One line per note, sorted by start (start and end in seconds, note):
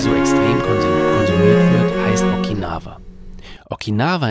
0.00 0.63 C#3
0.00 0.63 C#4
0.00 0.65 F4
0.00 2.55 C#5
0.64 1.26 D#3
0.64 1.27 A#3
0.64 1.28 F#4
1.26 1.89 F3
1.26 1.90 G#3
1.26 1.91 G#4
1.90 2.56 F#3
1.90 2.53 A#3
1.90 2.56 F#4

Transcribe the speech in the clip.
so extrem konsumiert wird, heißt Okinawa. Okinawa